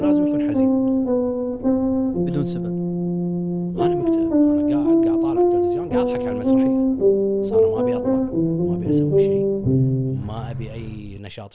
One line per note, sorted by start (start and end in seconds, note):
0.00 0.53 D4
0.53 1.05 C4
1.05 1.59 B3
1.63 2.14 C4
2.14 3.75 F3
3.79 4.03 F4
4.03 4.29 E4
4.30 4.84 D4
4.84 5.34 E4
5.34 5.88 F4
5.91 6.44 B3
6.44 6.97 C4
6.99 7.50 G3
7.50 7.76 A3
7.76 8.03 B3
8.04 8.31 C4
8.33 8.58 E3
8.58 8.84 F3
8.85 9.10 D3
9.10 9.64 G3
9.64 10.18 C3